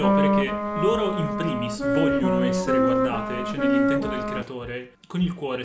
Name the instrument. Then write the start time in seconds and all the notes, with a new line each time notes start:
bassoon
0.00 G3
0.45 G#3
1.78 C#4
2.21 F#3
2.65 C4
3.10 G#3
3.56 C#4
4.00 G#3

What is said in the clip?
opere che loro in primis vogliono essere guardate, cioè nell'intento del creatore, con il cuore,